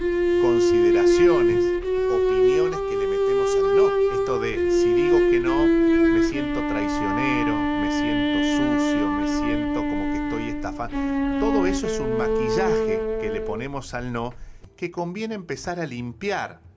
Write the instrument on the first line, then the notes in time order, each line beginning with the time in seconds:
viola
0.00 F4
1.82 F#4
2.71 G4
4.54 F4
5.44 E4
6.32 D4
10.92 C#4
11.82 A3